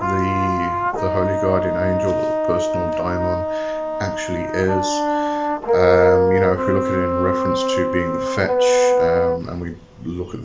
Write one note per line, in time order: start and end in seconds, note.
0.00 0.94 F4
0.95 4.66 D#4
4.66 5.60 D4
5.65 6.55 A#3
6.55 8.42 C4
8.46 9.40 B3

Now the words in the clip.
the the holy guardian angel, the personal daimon, actually is. Um, you know, if we look at it in reference to being the fetch, um, and we look at